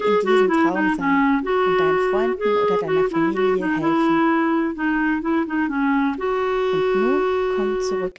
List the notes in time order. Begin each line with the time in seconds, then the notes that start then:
0.00 G#4
0.24 F#4
0.48 E4
0.72 D#4
0.97 C#4
1.43 F#4
2.37 G#4
2.84 F#4
3.10 E4
3.33 F#4
3.58 D#4
3.80 E4
4.74 D#4
5.21 E4
5.46 D#4
5.68 C#4
6.17 F#4